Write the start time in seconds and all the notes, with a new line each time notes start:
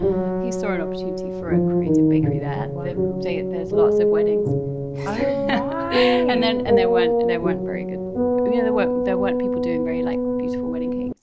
0.00 F#3
1.49 F3
1.85 D#3
2.22 C#3
2.95 F#3
3.71 G#3
4.45 C#3
5.17 C#4
5.92 B3
6.67 A#3
7.42 F#3
8.14 B3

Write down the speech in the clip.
He saw an opportunity for a creative bakery there. Wow. there's lots of weddings. Oh right. and then and there weren't there weren't very good you know, there weren't there weren't people doing very like beautiful wedding cakes.